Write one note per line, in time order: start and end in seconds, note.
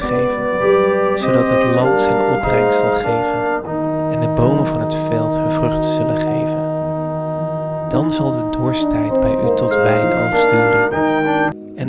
0.00 0.62 B3
0.00 0.60 F#4
0.00 1.21 B4
0.00 1.21 D5
0.60 1.20 G3
0.60 1.78 G4
1.20 1.81 C4
1.20 1.81 C5
1.20 1.82 D#5
1.78 2.43 G3
1.78 2.39 D4
1.78 2.42 A#4
1.78 3.64 F5
2.42 3.05 G#3
2.42 3.02 D#4
2.42 3.03 C5
3.02 3.64 A#3
3.02 3.63 D4
3.02 9.09 A#4
3.64 7.88 D#3
3.64 10.31 D#4
3.64 9.69 G5
7.90 8.79 D#4
8.79 9.09 D4
9.09 9.40 C4
9.09 10.30 C5
9.43 9.69 A#3
9.69 9.99 G#3
9.69 10.91 F5
10.01 10.31 F3
10.30 10.91 A#3
10.30 10.91 D4
10.30 11.51 A#4
10.91 11.52 D#3
10.91 11.23 D#4
10.91 11.52 G5
11.23 11.52 D4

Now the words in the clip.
geven, zodat het land zijn opbrengst zal geven en de bomen van het veld hun vruchten zullen geven. Dan zal de dorsttijd bij u tot wijnoogst duren en